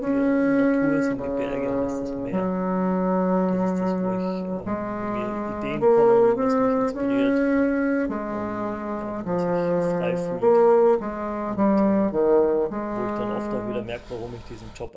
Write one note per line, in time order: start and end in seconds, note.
0.00 1.15 C#4
1.17 2.31 C#3
2.31 4.62 F#3
4.65 5.80 G#3
5.80 6.35 A#3
6.35 6.93 C4
6.93 8.09 C#4
8.09 9.24 G#3
9.25 10.40 F3
10.40 10.98 A#3
11.00 11.55 G#3
11.55 12.11 G3
12.11 12.69 D#3
12.70 13.85 G#3